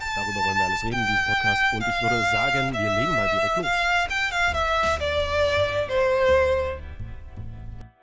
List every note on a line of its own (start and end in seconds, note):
0.00 0.91 A5
0.91 1.80 G5
1.80 2.70 F5
2.73 3.62 E5
3.62 4.08 F5
4.10 4.31 G5
4.31 4.54 F5
4.54 4.99 E5
5.00 5.88 D5
5.88 6.79 C5